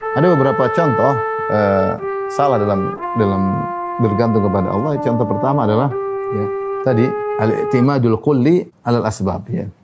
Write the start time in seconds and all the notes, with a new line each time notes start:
0.00 A4
1.98 G4
2.98 F4
4.92 D4
5.90 G4
6.87 G#4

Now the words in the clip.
Ada beberapa contoh uh, salah dalam dalam bergantung kepada Allah. Contoh pertama adalah ya tadi al-i'timadul kulli alal asbab ya,